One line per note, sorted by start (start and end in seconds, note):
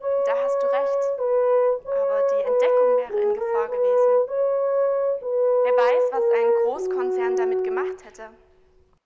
0.00 1.18 C#5
1.18 1.79 B4
1.84 2.44 C#5
2.44 3.05 B4
3.09 3.37 G#4
3.37 3.67 A#4
3.68 4.27 B4
4.27 5.19 C#5
5.21 6.13 B4
6.13 6.75 A#4
6.75 7.98 F#4